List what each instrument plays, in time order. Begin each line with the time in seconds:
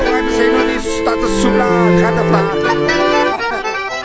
0.00 cello A3, viola C4, violin E4 A4
0.83 viola E4, violin A4 C5
1.25 cello G3
1.66 cello F3, viola F4
2.07 cello E3, viola G4
2.51 cello D3, viola F4, violin D5
2.91 cello D4, violin B4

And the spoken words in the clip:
urate se no ni statas sub la kanta flak